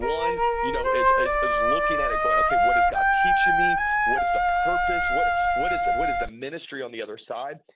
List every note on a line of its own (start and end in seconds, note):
0.01 0.83 A#4
0.83 1.25 C5
1.25 2.09 D5
2.09 2.49 D#5
2.49 2.91 F5
2.94 3.76 G5
3.76 4.17 G#5
4.17 6.26 F5